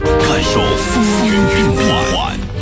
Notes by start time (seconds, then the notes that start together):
0.00 D#3 A#3 D#4 G4
0.42 G#3 C4 C5
0.65 G3
0.85 F3 F4 G#4
1.11 D#4
1.27 G3 D4 A#4
1.33 G4
1.72 C4 D#5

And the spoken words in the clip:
感受风云变幻。